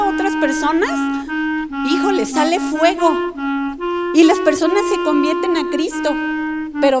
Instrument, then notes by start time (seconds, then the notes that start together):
clarinet
0.00 D#4
0.82 C#4
1.25 D#4
1.68 C#4
2.30 C4
2.53 C#4
2.72 D#4
2.95 F4
3.33 C#4
3.77 F4
4.19 F#4
4.60 F4
5.88 D#4
6.70 D4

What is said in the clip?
a otras personas, híjole, sale fuego. Y las personas se convierten a Cristo, pero